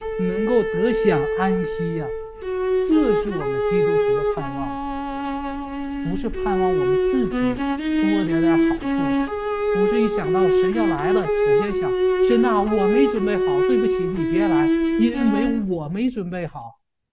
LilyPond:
\new Staff \with { instrumentName = "viola" } { \time 4/4 \tempo 4 = 123 a'1~ | a'4 fis'4 gis'8. fis'16 gis'4~ | gis'4 cis'2.~ | cis'4 fis'2 b8 cis'8 |
dis'4 e'4 cis'4 gis'4~ | gis'4 fis'4 e'8 fis'8 gis'4 | fis'2 gis'4 fis'4~ | fis'4 e'2 cis'4 | }